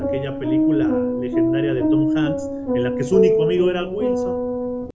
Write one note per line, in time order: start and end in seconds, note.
0.00 0.43 C#4
0.43 0.88 D#4
0.88 1.32 B3
1.32 1.77 E4
1.80 2.23 D#4
2.23 2.67 C#4
2.67 3.11 B3
3.12 3.57 A3
3.57 3.99 F#3
3.99 4.89 B3